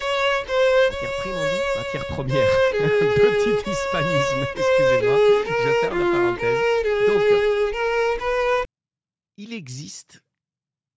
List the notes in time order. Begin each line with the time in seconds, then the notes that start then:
0.00 C#5
0.48 C5
0.90 C#5
2.29 C5
2.72 G#4
3.64 C#5
4.56 C5
5.00 G#4
5.45 A#4
5.91 F4
6.39 A#4
6.83 G#4
7.72 A#4
8.19 B4